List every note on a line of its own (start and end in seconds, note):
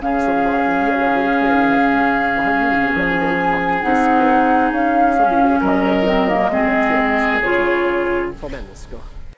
0.00 2.91 C#3
0.00 3.82 C#4
0.00 5.60 G#4
0.00 2.92 F5
2.93 3.83 F3
2.93 3.81 G#5
3.81 4.71 C4
3.81 5.16 D#4
3.81 4.71 F#5
4.71 5.60 C#4
4.71 5.61 F5
5.17 6.06 C#4
5.60 6.50 F#3
5.60 6.49 A#4
5.60 7.39 D#5
6.06 6.28 C4
6.28 6.50 A#3
6.50 7.39 G#3
6.50 7.41 C4
6.50 8.31 G#4
7.39 8.32 C#3
7.39 8.33 F4
7.39 8.29 C#5